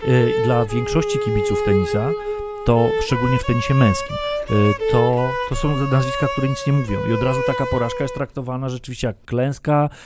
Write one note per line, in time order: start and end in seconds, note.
0.00 0.67 A4
0.67 2.74 G#4
2.74 3.08 A4
3.08 3.43 B4
3.43 4.08 C#5
4.08 4.43 D5
4.47 4.78 C#5
4.78 5.13 A4
5.17 5.51 B4
5.52 6.87 C#5
6.87 8.25 B4